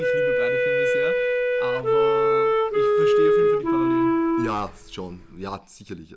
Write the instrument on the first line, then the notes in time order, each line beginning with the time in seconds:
clarinet
0.00 B4
1.83 A4
2.71 G#4
3.62 E4